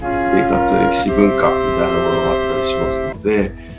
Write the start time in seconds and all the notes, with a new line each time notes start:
0.00 C#4 F4 G#4 F5
0.51 A#4
1.05 C4 G4 C5 E5